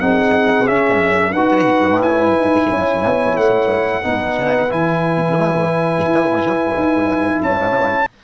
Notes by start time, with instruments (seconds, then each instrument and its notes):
0.00 tuba C4, trombone D#4, horn G#4, trumpet F#5
0.66 trombone C#4, tuba C#4, trumpet E5
1.31 tuba D#4, trombone F#4, horn B4, trumpet F#5
2.01 trombone E4, tuba E4, trumpet G#5
2.36 tuba D#4
2.69 tuba C#4, horn C#5
3.05 tuba B3
3.36 tuba A3, trumpet F#5
4.03 tuba B3, trombone D#4, horn B4
4.69 tuba E3, trombone E4, trumpet G#5
6.05 tuba E4
6.75 tuba D#4
7.42 tuba C#4, horn C#5, trumpet A5